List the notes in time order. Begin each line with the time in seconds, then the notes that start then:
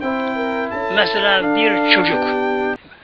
0.00 C4 E4 C5 G5
0.35 A#4
0.70 C#4 A4 A5
1.39 D4 F5
2.07 B3 G4 G5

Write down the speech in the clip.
Mesela bir çocuk